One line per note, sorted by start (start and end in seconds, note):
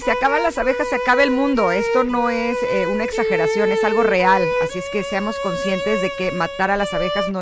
0.01 0.24 B4
0.24 0.50 A#4
0.55 1.54 B4
1.54 2.06 A#4
2.08 3.11 B4
3.11 4.16 A4
4.18 4.69 B4
4.69 6.78 C#5
6.79 7.31 D5